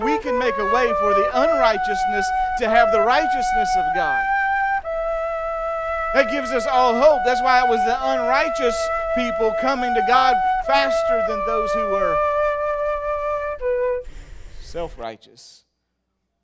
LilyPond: \new Staff \with { instrumentName = "flute" } { \time 4/4 \tempo 4 = 137 a'8 b'8 cis''4 d''4 e''4 | fis''2 e''4 fis''4~ | fis''4 g''2 e''4~ | e''1~ |
e''16 fis''2 e''4.~ e''16~ | e''2~ e''16 fis''4.~ fis''16~ | fis''16 e''4. d''2~ d''16~ | d''2. b'4 | }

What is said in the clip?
we can make a way for the unrighteousness to have the righteousness of God. That gives us all hope. That's why it was the unrighteous people coming to God faster than those who were self righteous.